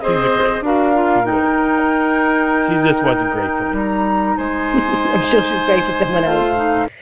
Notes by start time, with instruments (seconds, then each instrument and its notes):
0.00 bassoon C4, clarinet G#4, oboe C5, flute D#5
0.61 bassoon D4, clarinet F#4, oboe A#4, flute F5
0.93 clarinet F4
1.24 clarinet D#4, bassoon D#4, flute G5
3.73 bassoon G3, flute A#5
4.37 bassoon G#3, oboe C5, flute G#5
6.24 bassoon A3, clarinet F4, flute F5
6.55 clarinet D#4